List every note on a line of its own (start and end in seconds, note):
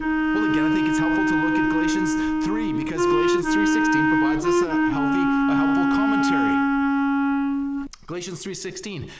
0.00 2.95 D#4
2.95 3.42 F4
3.42 4.40 D#4
4.40 4.65 F4
4.66 4.90 D#4
4.90 7.85 C#4